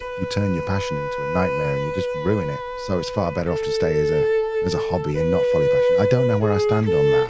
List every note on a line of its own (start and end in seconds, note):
0.00 3.43 B4
3.46 5.14 A4
5.14 6.41 B4
6.41 6.83 G#4
6.86 7.29 A4